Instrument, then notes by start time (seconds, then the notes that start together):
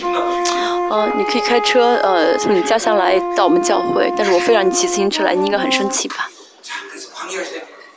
saxophone
0.00 F4
0.92 G#4
2.78 F4
5.09 D#4
5.32 D4
5.52 C4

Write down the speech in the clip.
呃，你可以开车，呃，从你家乡来到我们教会，但是我非让你骑自行车来，你应该很生气吧？